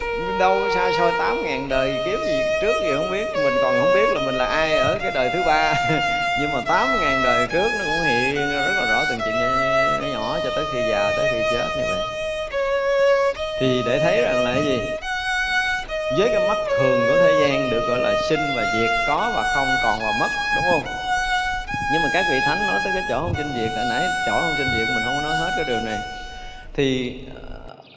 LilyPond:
\new Staff \with { instrumentName = "violin" } { \time 4/4 \tempo 4 = 72 ais'2 dis''2 | cis''4 dis''4 f''2 | e''4 gis''4 fis''4 e''4 | dis''2. cis''4 |
dis''2 fis''4 dis''4 | cis''4 dis''4 f''4 fis''4 | gis''4 fis''4 gis''2 | fis''1 | }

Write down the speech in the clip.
đâu xa xôi tám ngàn đời kiếp gì trước gì không biết. Mình còn không biết là mình là ai ở cái đời thứ ba. Nhưng mà tám ngàn đời trước nó cũng hiện rất là rõ từng chuyện nhỏ, nhỏ cho tới khi già tới khi chết như vậy. Thì để thấy rằng là cái gì? Với cái mắt thường của thế gian được gọi là sinh và diệt có và không còn và mất đúng không? Nhưng mà các vị thánh nói tới cái chỗ không sinh diệt tại nãy chỗ không sinh diệt mình không có nói hết cái điều này. Thì ờ,